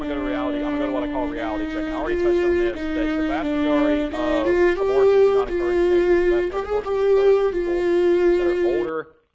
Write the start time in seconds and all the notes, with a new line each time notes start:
0.00 D4
1.36 D#4
2.05 F4
2.74 D#4
3.42 D4
4.12 D#4
4.44 F4
4.76 G4
5.49 F4
6.52 G4
6.65 G#4
6.84 G4
7.52 F4